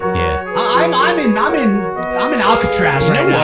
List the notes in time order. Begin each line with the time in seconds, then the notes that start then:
0.00 F#3 F#4 A#4 C#5
0.45 G#4 B4
0.73 F3
0.97 F#3 A#4
1.20 G#3 B4
1.46 A#3 F#4 C#5
1.71 F#3 A#4
1.95 B3 B4 D#5
2.43 A#3 G#4 F5
2.68 G#3
2.93 A#3 C#4 A#4
3.17 G#4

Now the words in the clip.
Yeah. I, I'm, I'm in, I'm in, I'm in Alcatraz You right know now.